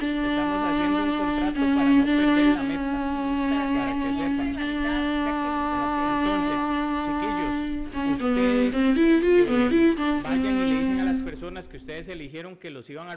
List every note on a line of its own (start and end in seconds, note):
0.00 1.54 D4
1.55 2.06 C#4
2.06 2.57 D4
2.57 4.58 C#4
4.58 7.92 D4
7.93 8.19 C#4
8.19 8.71 B3
8.72 8.96 C4
8.96 9.22 E4
9.22 9.47 F4
9.47 9.71 B3
9.71 9.97 E4
9.97 10.22 D4
10.25 11.28 C4